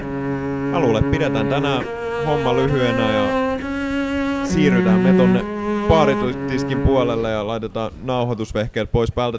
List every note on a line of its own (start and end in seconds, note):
0.00 1.79 C#3
1.83 2.68 A#3
2.68 3.58 C4
3.61 4.49 C#4
4.49 5.38 F#3
5.39 6.28 G#3
6.28 7.18 C#3